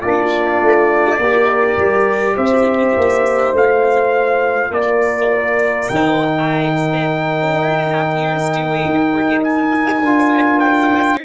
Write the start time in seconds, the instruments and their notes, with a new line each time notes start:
0.00 tuba A#3, trombone D4, horn F4, trumpet D5
0.61 tuba A3
1.18 tuba A#3, trombone G4, horn A#4
1.77 tuba G3
2.35 tuba C4, horn C5, trumpet E5
2.96 tuba A#3
3.52 tuba A3, trombone F4, trumpet F5
4.69 tuba A#3, horn A#4, trumpet D5
5.88 tuba D#3, trombone D#4, trumpet G5
8.85 tuba D#4
9.43 trumpet G#5
10.01 tuba D4, trombone F4
10.59 trumpet G5